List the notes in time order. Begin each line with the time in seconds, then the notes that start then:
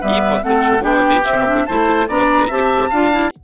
0.00 G3 B3 B4 E5
0.41 A3 C4 A4 F#5
0.80 B3 D4 G4 G5
1.24 C4 E5
1.46 D4
1.66 A3 E4 C5 A5
2.08 B3 D4 D5 A#5
2.47 C4 G4 E5 A5
2.89 D4 F4 F5
3.11 E4